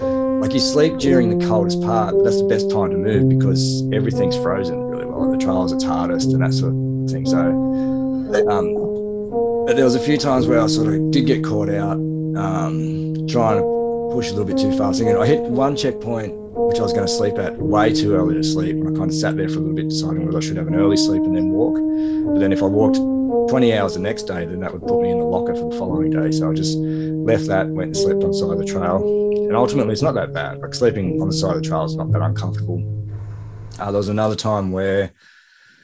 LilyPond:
\new Staff \with { instrumentName = "tuba" } { \time 4/4 \tempo 4 = 58 c'4 f4 g4 c4 | b4 c'4 c4 c'4 | gis4 ais4 dis2~ | dis4 ais4 c'8 ais8 gis4 |
ais4 dis2. | dis'4. d'8 c'8 ais8 gis4 | ais4 dis2 g4 | gis4 cis4 dis4 gis,4 | }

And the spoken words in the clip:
like you sleep during the coldest part, but that's the best time to move because everything's frozen really well. At the trials, it's hardest and that sort of thing. So, um, but there was a few times where I sort of did get caught out um, trying to push a little bit too fast. And I hit one checkpoint which I was going to sleep at way too early to sleep, and I kind of sat there for a little bit deciding whether I should have an early sleep and then walk. But then if I walked 20 hours the next day, then that would put me in the locker for the following day. So I just left that, went and slept on side of the trail. And ultimately, it's not that bad. Like sleeping on the side of the trail is not that uncomfortable. Uh, there was another time where